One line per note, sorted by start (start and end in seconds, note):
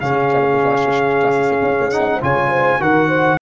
0.00 1.61 C#3
0.00 1.91 C#4
0.00 2.22 G#4
0.00 1.90 F5
1.61 2.20 C#4
1.90 2.21 D#4
1.90 2.20 F#5
2.21 2.80 C#3
2.21 2.79 F4
2.21 2.50 C#5
2.21 2.81 G#5
2.50 2.79 C5
2.79 3.37 D#3
2.79 3.37 F#4
2.79 3.08 A#4
2.79 3.37 F#5
3.08 3.37 C5